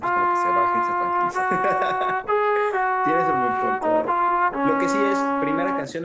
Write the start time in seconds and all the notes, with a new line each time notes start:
0.02 F4
1.34 F#4
2.27 G#4
2.73 F#4
3.81 D#4
4.07 F4
4.52 C#4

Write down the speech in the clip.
pues como que se baja y se tranquiliza. Tienes un buen punto. Eh. Lo que sí es, primera canción